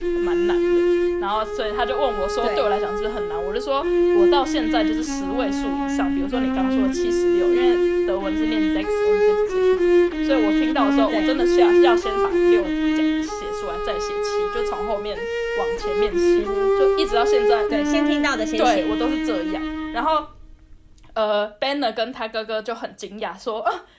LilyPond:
\new Staff \with { instrumentName = "viola" } { \time 4/4 \tempo 4 = 95 f'2 gis'2~ | gis'2 f'4 dis'4 | cis'2 c'4 f'4~ | f'4 dis'4 gis'4 fis'8 f'8 |
dis'4 cis'8 dis'8 f'4 g'8 f'8 | dis'4 gis'2. | ais'4 gis'8 f'8 g'4 gis'4 | d'4 dis'2. | }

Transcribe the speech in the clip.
蛮难的。然后，所以他就问我说：“对对我来讲是不是很难？”我就说：“我到现在就是十位数以上，比如说你刚说的七十六，因为德文是念 six und siebzig 嘛，所以我听到的时候，我真的是要要先把六讲写出来，再写七，就从后面往前面写，就一直到现在，对，先听到的先写。对我都是这样。然后，呃，Banner 跟他哥哥就很惊讶说：“啊，